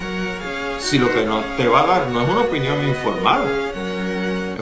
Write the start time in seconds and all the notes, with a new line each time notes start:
0.00 F#3 A#4 C#5 F#5
0.39 C#4 G#4 F5
0.82 D#4 F#4 F#5
1.03 C5
1.24 C#4 G#4 C#5 F5
1.89 B3
2.07 A#3 F#4 F#5
2.48 B3 B4 D#5
3.15 A#4
3.31 C#4 G#4 F5
3.72 F#3 A#4 F#5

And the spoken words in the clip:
Si lo que no te va a dar no es una opinión informada, es